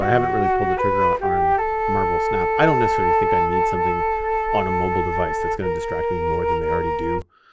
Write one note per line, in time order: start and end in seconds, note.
0.00 0.77 F#4
0.77 1.17 B4
1.20 1.57 G4
1.57 5.57 A4
5.61 7.21 A#4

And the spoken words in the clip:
I haven't mm-hmm. really pulled the trigger on, on Marvel Snap. I don't necessarily think I need something on a mobile device that's going to distract me more than they already do.